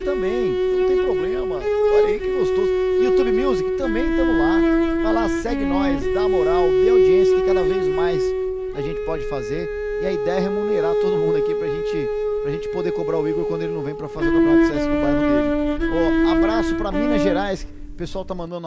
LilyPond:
\new Staff \with { instrumentName = "viola" } { \time 4/4 \tempo 4 = 110 fis'2. gis'4 | fis'2. e'4~ | e'2 cis'4 fis'4~ | fis'1 |
gis'1~ | gis'1~ | gis'2 e'4 d'4~ | d'4 e'2 d'4 | }